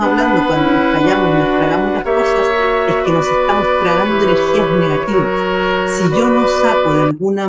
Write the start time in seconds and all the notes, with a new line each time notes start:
0.00 B3 D4 B4 F#5
0.52 C#4 E4
1.01 D4 F#4
2.03 A#3 G4 C#5 E5
2.57 F#4
3.03 B3 B4 D5
4.04 E3 G4 C#5
5.06 F#3 F#4 A#4
6.09 B3 B4 D5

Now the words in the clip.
hablando cuando nos callamos y nos tragamos las cosas es que nos estamos tragando energías negativas. Si yo no saco de alguna